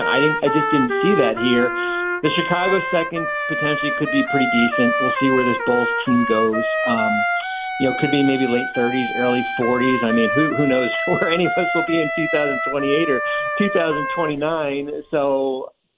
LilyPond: \new Staff \with { instrumentName = "trumpet" } { \time 4/4 \tempo 4 = 134 ais'4 a'4 g'4 f'4~ | f'4 c''2 d''4~ | d''4 dis''8 f''4 d''4 c''8~ | c''8 ais'4 cis''4 dis''4 f''8~ |
f''8 fis''2. g''8~ | g''4. c''4 d''4 e''8~ | e''4. f''4 e''4.~ | e''8 d''2~ d''8 c''4 | }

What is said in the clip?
And I didn't I just didn't see that here. The Chicago second potentially could be pretty decent. We'll see where this Bulls team goes. Um, you know, could be maybe late 30s, early 40s. I mean, who who knows where any of us will be in 2028 or 2029? So,